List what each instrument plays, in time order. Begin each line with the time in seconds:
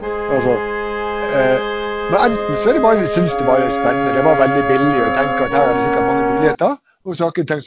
0.00 bassoon G#3, clarinet G#4, oboe C5, flute G#5
2.21 flute D#5
3.26 bassoon C#4, oboe C#5, flute F5
4.93 bassoon C4
5.47 bassoon A#3, clarinet C#4, flute F#5